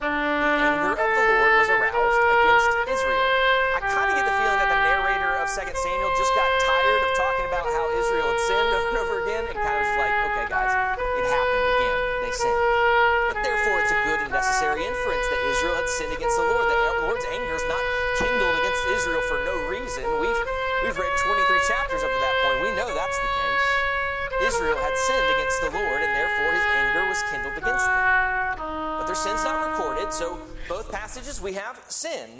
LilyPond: \new Staff \with { instrumentName = "oboe" } { \time 4/4 \tempo 4 = 63 d'4 a'4 ais'4 c''4 | g'2 c''2 | ais'2 gis'4 fis'8 b'8~ | b'4 ais'4 gis'4 fis'8 b'8~ |
b'4 ais'4 b'2~ | b'4 ais'8 c''8 cis''4 c''4 | cis''4. c''16 ais'16 c''4 gis'4~ | gis'4 fis'4 dis'2 | }